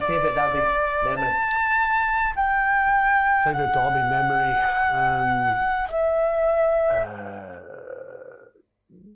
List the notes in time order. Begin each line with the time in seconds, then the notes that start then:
0.00 D5
1.16 A5
2.35 G5
3.52 F#5
5.88 E5